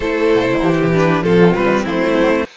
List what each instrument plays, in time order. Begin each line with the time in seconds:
0.00 cello A3, viola E4, violin A4 C5
0.62 cello E3, violin G4
0.93 viola D4, violin B4
1.22 cello F3, viola C4, violin F4 A4
1.53 cello G3, violin B4
1.84 cello A3, violin E4 C5